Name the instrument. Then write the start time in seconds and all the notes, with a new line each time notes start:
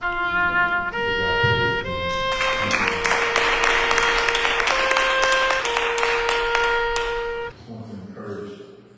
oboe
0.01 F4
0.92 A#4
1.84 C5
2.80 A#4
4.69 C5
5.62 A#4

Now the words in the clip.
Amen. Give God praise again. Thank you. Just want to encourage